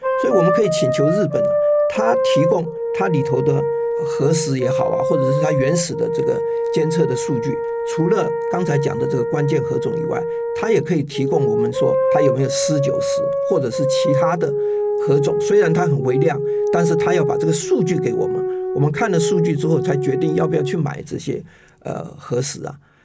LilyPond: \new Staff \with { instrumentName = "horn" } { \time 4/4 \tempo 4 = 92 c''8 d''8 dis''4 d''4 c''4 | ais'2. c''4~ | c''4 ais'2.~ | ais'1~ |
ais'4 gis'4 c''4 cis''4~ | cis''4 c''4 gis'2~ | gis'8 g'8 gis'2 fis'4~ | fis'4 gis'4 fis'2 | }